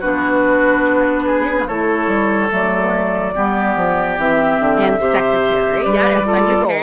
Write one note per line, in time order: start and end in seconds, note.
0.00 1.68 B3
0.00 1.68 D4
0.00 1.25 F#4
0.00 1.67 B4
1.26 1.67 G#4
1.67 2.07 A3
1.67 2.49 E4
1.67 3.34 A4
1.67 2.51 C#5
2.07 2.48 G3
2.49 3.35 F#3
2.49 3.32 A3
2.49 4.19 D5
3.34 3.75 G3
3.34 4.17 B3
3.34 5.00 G4
3.75 4.17 F3
4.17 4.59 E3
4.17 4.99 C4
4.17 5.83 E5
4.59 4.99 D3
4.99 5.83 C3
4.99 6.24 G4
4.99 5.83 C5
5.83 6.65 G3
5.83 6.26 B4
5.83 6.65 D5
6.24 6.65 F4
6.24 6.65 A4